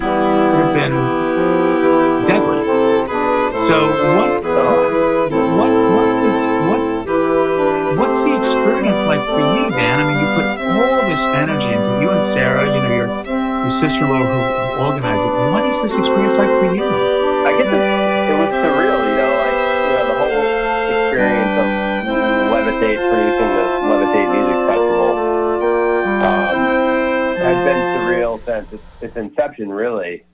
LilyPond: <<
  \new Staff \with { instrumentName = "violin" } { \time 4/4 \tempo 4 = 68 e'4 g'2 a'8 b'8 | c''4 b'4 a'2 | b'4 c''4 d''4 f''4 | e''4 d''2 e''4~ |
e''4 d''4 c''4 d''4~ | d''4 e''2 f''4 | g''2 a''2~ | a''4 g''2 a''4 | }
  \new Staff \with { instrumentName = "clarinet" } { \time 4/4 b4 e'2~ e'8 gis'8 | a'4 gis'4 e'2 | g'4. fis'8 g'2~ | g'1~ |
g'2 fis'4 g'4 | b'4 c''2. | b'4 c''2 d''4~ | d''2 c''2 | }
  \new Staff \with { instrumentName = "saxophone" } { \time 4/4 g4 b2 c'8 d'8 | e'8 f'8 b8 e'8 c'2 | e'8 d'8 c'4 b8 c'8 d'8 b8 | c'4 b2 c'4~ |
c'4 d'4 c'4 b8 d'8 | g'2. a'4 | d'4 e'4 f'2~ | f'2 e'4 f'4 | }
  \new Staff \with { instrumentName = "bassoon" } { \time 4/4 e4. f8 e8 d8 c8 b,8 | a,8 d8 e4 a,2 | e4 a4 g8 a8 b8 g8 | c'4 g2 c'4~ |
c'4 b4 a4 b4 | g4 c'4 b4 a4 | g4 c'4 f'8 e'8 d'8 c'8 | ais8 a8 ais8 g8 c'4 f4 | }
>>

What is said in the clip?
could have been deadly. So what Oh, what what was what what's the experience like for you, Dan? I mean, you put all this energy into it. You and Sarah, you know, your your sister-in-law who, who organized it. What is this experience like for you? I guess it's it was surreal, you know, like you know the whole experience of Levitate producing this Levitate Music Festival um, has been surreal since its, its inception, really.